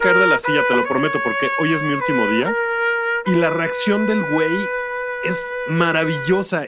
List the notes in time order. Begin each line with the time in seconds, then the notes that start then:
0.00 A#4
0.44 B4
0.84 C#5
2.00 B4
2.45 A#4
3.24 B4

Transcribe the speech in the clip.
caer de la silla, te lo prometo, porque hoy es mi último día. Y la reacción del güey es maravillosa